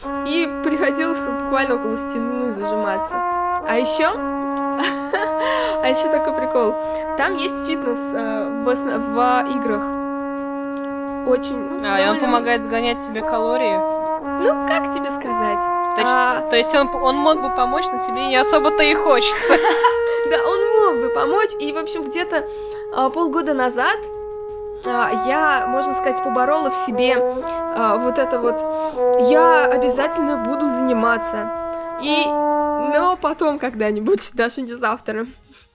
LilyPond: \new Staff \with { instrumentName = "trombone" } { \time 4/4 \tempo 4 = 58 cis'2~ cis'8 dis'8 f'8 dis'8 | cis'4 dis'2 cis'4~ | cis'1~ | cis'8. dis'4 cis'4 f'4 dis'16~ |
dis'16 f'8 fis'4 gis'4 ais'4~ ais'16~ | ais'8. gis'2.~ gis'16 | fis'2 b8 e'4 dis'8 | b4 e'2 d'4 | }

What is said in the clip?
и приходилось буквально около стены зажиматься. А еще а еще такой прикол. Там есть фитнес э, в, основ... в играх. Очень. Ну, а, довольно... и он помогает сгонять себе калории. Ну, как тебе сказать? То, а... то есть он, он мог бы помочь, но тебе не особо-то и хочется. Да, он мог бы помочь. И, в общем, где-то а, полгода назад а, я, можно сказать, поборола в себе вот это вот я обязательно буду заниматься. И... Но потом когда-нибудь, даже не завтра.